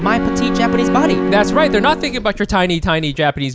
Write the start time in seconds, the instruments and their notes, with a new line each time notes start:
0.00 cello F#3, viola A#3, violin C#4 F#4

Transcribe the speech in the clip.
my petite Japanese body? That's right. They're not thinking about your tiny, tiny Japanese